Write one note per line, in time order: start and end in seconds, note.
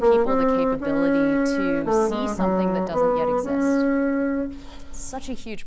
0.00 0.25 A#3
0.25 0.78 C4
0.80 1.84 C#4
1.84 2.09 A3
2.09 2.35 G#3
2.37 2.89 F#3
2.92 3.43 B3
3.43 4.48 C#4